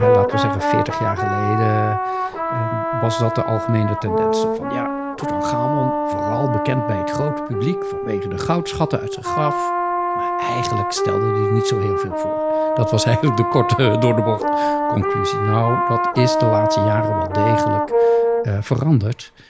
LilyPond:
\new Staff \with { instrumentName = "trombone" } { \time 4/4 \tempo 4 = 104 b8 cis'8 d'8 e'8 fis'2 | e'2. a4 | cis'4 d'2.~ | d'4 g'2. |
f'2. g'4~ | g'4 dis'2 f'4 | dis'4 d'4 g'4 f'4 | dis'2 d'4 ais4 | }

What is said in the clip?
hè, laten we zeggen 40 jaar geleden, was dat de algemene tendens. Van ja, Tutankhamon, vooral bekend bij het grote publiek vanwege de goudschatten uit zijn graf, Maar eigenlijk stelde hij niet zo heel veel voor. Dat was eigenlijk de korte door de bocht conclusie. Nou, dat is de laatste jaren wel degelijk uh, veranderd.